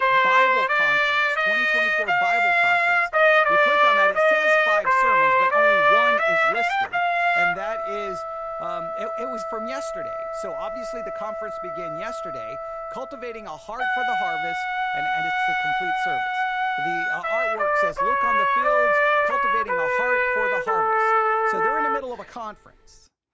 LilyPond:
\new Staff \with { instrumentName = "trumpet" } { \time 4/4 \tempo 4 = 87 c''4 d''4 dis''4 f''4~ | f''8 dis''8 d''4 dis''4 c''4 | d''4 e''8 f''16 g''16 f''4 e''4~ | e''1~ |
e''1 | fis''1~ | fis''4 e''8 d''8 cis''4 d''4 | cis''8 b'4. a'2 | }